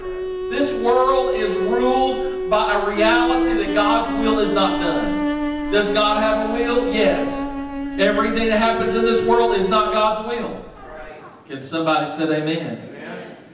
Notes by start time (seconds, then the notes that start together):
0.00 F#4
2.95 E4
3.66 D4
4.06 C#4
4.42 D4
5.84 C#4
8.63 F#4